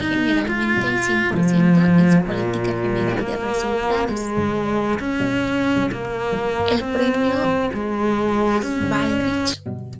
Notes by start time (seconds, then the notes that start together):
0.00 D#4
0.48 F4
1.33 F3
2.25 A#2
3.20 A#3
4.08 G#3
4.99 C#4
5.91 A#3
6.79 C4
7.74 G#3
8.62 C#4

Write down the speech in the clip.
generalmente al 100% en su política general de resultados. El premio Baldrige